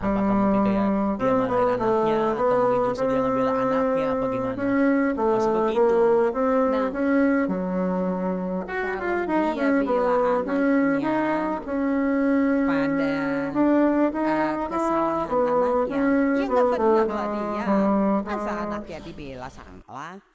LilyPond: \new Staff \with { instrumentName = "bassoon" } { \time 4/4 \tempo 4 = 102 g2 c'8 b8 a4 | b4 c'2~ c'8. cis'16~ | cis'8. a4 ais4 c'4 cis'16~ | cis'8. fis2 fis'8 f'8 dis'16~ |
dis'16 cis'8 b4 cis'4 dis'4 cis'16~ | cis'2. d'4 | dis'4 e'4 b4 cis'4 | b8 a8 gis4 g4 gis4 | }